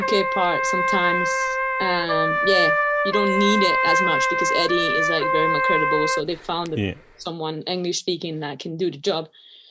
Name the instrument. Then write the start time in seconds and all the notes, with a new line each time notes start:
trumpet
0.00 C5
2.08 D5
3.12 C5
4.68 D5
5.21 C5